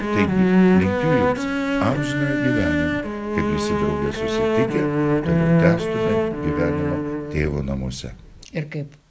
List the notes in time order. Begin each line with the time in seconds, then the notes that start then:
0.00 G#3
0.28 F#3
0.82 B3
1.36 C#4
1.95 D4
3.03 G#3
4.15 A3
4.68 D3
5.24 E3
5.78 A3
6.31 D3